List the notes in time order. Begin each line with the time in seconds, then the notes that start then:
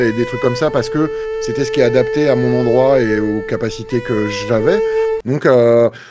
0.00 B4
0.66 A4
3.89 B4
4.56 A4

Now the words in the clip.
et des trucs comme ça parce que c'était ce qui est adapté à mon endroit et aux capacités que j'avais. Donc, euh,